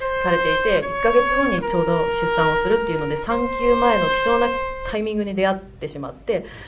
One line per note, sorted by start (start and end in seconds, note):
0.00 0.81 C5
0.81 1.61 C#5
1.61 3.25 A#4
3.29 4.94 C5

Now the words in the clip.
されていて1ヶ月後にちょうど出産をするっていうので産休前の貴重な タイミングに出会ってしまって